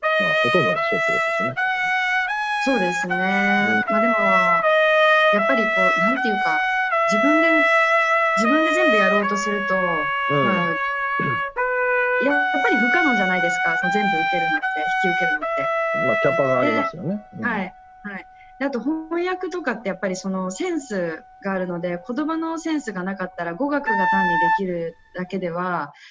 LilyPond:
\new Staff \with { instrumentName = "trumpet" } { \time 4/4 \tempo 4 = 78 dis''4 e''4 fis''4 gis''4 | fis''4 e''4 dis''4 e''4 | fis''4 e''2 dis''4 | cis''2. b'4 |
fis''2 g''4 fis''4 | e''2 fis''2~ | fis''1~ | fis''2. a''4 | }